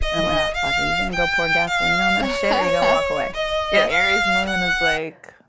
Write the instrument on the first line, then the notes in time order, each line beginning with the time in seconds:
violin
0.02 D#5
0.54 F5
1.12 G5
1.67 F5
2.22 C#5
3.33 D#5
3.89 F5
4.46 F#5